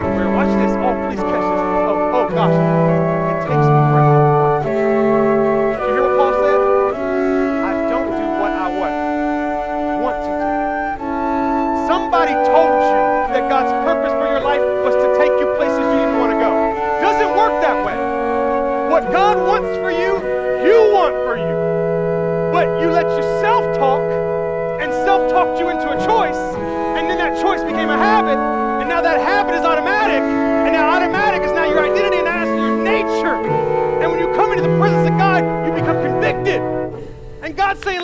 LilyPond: <<
  \new Staff \with { instrumentName = "flute" } { \time 4/4 \tempo 4 = 52 a'4 d''4 e''4 fis''4 | e''4 d''4 e''4 fis''4~ | fis''4 g''8 a''4 g''4 fis''8 | e''8 d''4 e''4 fis''4.~ |
fis''4 e''8 dis''4 e''4.~ | e''4. fis''4. gis''4 | fis''2 e''4 d''4 | cis''4 b'2. | }
  \new Staff \with { instrumentName = "flute" } { \time 4/4 e'4 a'4 b'8 cis''8 d''4 | cis''4 b'4 a'2~ | a'2~ a'8 b'4 cis''8~ | cis''8 b'4. a'4 b'8 cis''8~ |
cis''8 b'8 ais'8 b'2~ b'8~ | b'1 | cis''4 b'4 a'4. b'8 | cis''8 a'4. gis'4 fis'4 | }
  \new Staff \with { instrumentName = "horn" } { \time 4/4 cis'4 d'4 g4 a8 a'8 | g'4 fis'8 g'8 fis'8 e'4 d'8~ | d'4. e'4 d'4 cis'8~ | cis'8 fis'4 e'4 d'4 cis'8~ |
cis'8 fis'2 gis'4.~ | gis'4. dis'4. e'4~ | e'8 d'16 cis'16 d'4 e'4 fis'4 | e'4 fis'4. e'4 dis'8 | }
  \new Staff \with { instrumentName = "double bass" } { \time 4/4 g4 fis4 e4 d4 | a4 b4 cis'4 d'4~ | d'4. cis'4 b4 ais8~ | ais8 b4 cis'4 d'4 ais8~ |
ais8 fis4 b4 e4.~ | e4. b4 fis8 gis4 | a4 b4 cis'4 fis8 gis8 | a4 dis4 e4 b,4 | }
>>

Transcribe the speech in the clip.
where, watch this. Oh, please catch this. Oh, oh gosh. It takes me where I want to go. Do you hear what Paul said? I don't do what I what? Want to do. Somebody told you that God's purpose for your life was to take you places you didn't want to go. Doesn't work that way. What God wants for you, you want for you. But you let yourself talk, and self talked you into a choice, and then that choice became a habit, and now that habit is automatic, and now automatic is now your identity, and that's your nature. And when you come into the presence of God, you become convicted. And God's saying,